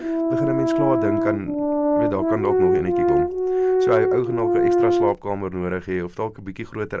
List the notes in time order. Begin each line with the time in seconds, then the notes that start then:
0.00 E4
1.46 D4
2.16 E4
2.37 F#4
2.83 F4
3.29 F#4
4.23 F4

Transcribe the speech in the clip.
begin 'n mens klaar dink aan weet daar kan dalk nog enetjie kom. So hy ou gaan dalk 'n ekstra slaapkamer nodig hê of dalk 'n bietjie groter